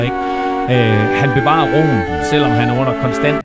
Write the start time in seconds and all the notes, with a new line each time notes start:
0.00 A#3 C#4 F#4 F#5
0.69 B3 D4 G4 G5
1.37 C#4 E4 A4
2.06 D4 F#5
2.74 A3 C#4 E5
3.09 G4